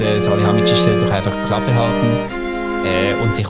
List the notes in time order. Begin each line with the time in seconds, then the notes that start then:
0.00 F3 F4 G#4 D5
1.14 G3 D#4 A#4 D#5
1.70 D4
2.27 G#3 C4 F4 F5